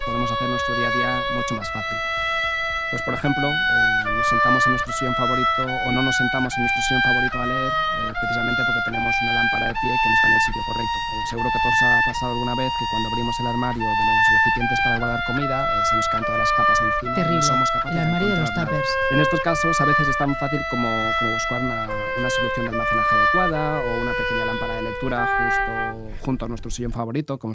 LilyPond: \new Staff \with { instrumentName = "oboe" } { \time 4/4 \tempo 4 = 74 cis''2 e''2 | fis''4 d''4 e''4 fis''4 | g''4 dis''4 f''4 g''4 | a''4 ais''4 a''4 ais''4~ |
ais''4 a''4 g''8 f''8 e''4 | d''4 e''4 f''4 c''4 | d''4 e''2 c''4 | d''4 b'2 g'4 | }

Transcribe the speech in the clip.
podemos hacer nuestro día a día mucho más fácil. Pues por ejemplo, eh, nos sentamos en nuestro sillón favorito o no nos sentamos en nuestro sillón favorito a leer eh, precisamente porque tenemos una lámpara de pie que no está en el sitio correcto. O seguro que a todos ha pasado alguna vez que cuando abrimos el armario de los recipientes para guardar comida eh, se nos caen todas las tapas encima y no somos capaces el armario de, los tuppers. En estos casos a veces es tan fácil como, como buscar una, una, solución de almacenaje adecuada o una pequeña lámpara de lectura justo junto a nuestro sillón favorito, como